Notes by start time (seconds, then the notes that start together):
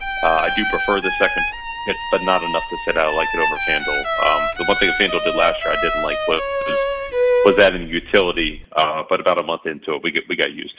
0.00 G5
1.01 G#5
1.52 A#5
3.05 A5
3.55 G5
3.80 F#5
4.04 E5
4.55 F#5
5.06 D#5
5.60 E5
6.08 D#5
6.36 C#5
7.11 B4